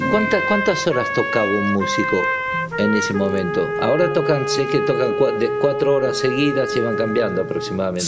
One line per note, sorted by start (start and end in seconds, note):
0.00 0.90 C5
0.90 1.79 C#5
1.80 2.69 C5
2.70 3.13 A#4
3.13 7.83 G#4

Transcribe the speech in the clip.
Muy... ¿Cuántas, ¿Cuántas horas tocaba un músico en ese momento? Ahora tocan, sé que tocan de cuatro horas seguidas y van cambiando aproximadamente.